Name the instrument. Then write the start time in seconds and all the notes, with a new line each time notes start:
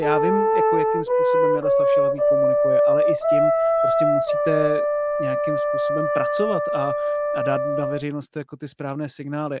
horn
0.00 A4
1.07 B4
1.61 C#5
2.17 D5
3.21 E5
4.27 D5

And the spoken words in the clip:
Já vím, jako jakým způsobem Jaroslav Šilavý komunikuje, ale i s tím prostě musíte nějakým způsobem pracovat a, a dát na veřejnost jako ty správné signály.